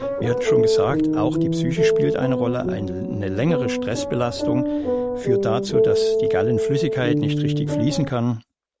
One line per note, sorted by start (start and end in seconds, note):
0.00 0.22 C#4
0.23 0.44 B3
0.44 0.88 A3
0.89 1.32 D#3
1.32 1.76 E3
1.76 2.18 A3
2.18 2.62 B3
2.64 3.47 F#3
3.47 3.90 B3
3.94 4.38 C#4
4.39 4.83 D4
4.85 5.24 B3
5.24 5.68 G3
5.71 7.01 A3
7.01 7.67 D3
7.68 7.89 D4
7.89 8.10 C#4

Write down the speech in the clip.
Wir hatten schon gesagt, auch die Psyche spielt eine Rolle. Eine längere Stressbelastung führt dazu, dass die Gallenflüssigkeit nicht richtig fließen kann,